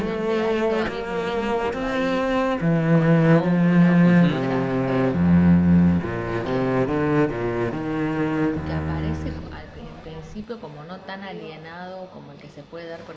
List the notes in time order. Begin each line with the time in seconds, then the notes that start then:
0.00 A3
0.88 A#3
1.73 C4
2.60 E3
3.43 F3
4.31 C3
5.14 F2
6.02 A#2
6.44 C3
6.87 D3
7.29 A#2
7.72 D#3
8.56 D#2